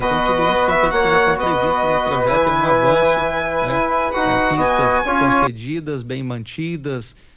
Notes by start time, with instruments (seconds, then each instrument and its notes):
0.00 bassoon B2, trombone F#4, flute B4, violin D#5
0.46 bassoon B3
0.69 violin E5
0.90 bassoon A#3, flute C#5, violin F#5
1.36 bassoon B3, flute B4, violin D#5
2.26 bassoon E3, trombone E4, violin G#5
3.66 bassoon E4
4.11 bassoon D#4, trombone F#4, violin F#5
4.55 bassoon B3, flute D#5, violin G#5
5.05 bassoon C#4, trombone F4, flute C#5